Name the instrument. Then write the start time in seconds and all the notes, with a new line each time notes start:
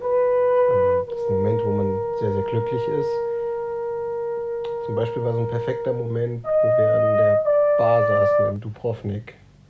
horn
0.00 B4
1.07 A#4
6.44 D#5
7.45 D5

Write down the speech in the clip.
Ähm, das Moment, wo man sehr, sehr glücklich ist. Zum Beispiel war so ein perfekter Moment, wo wir an der Bar saßen in Dubrovnik,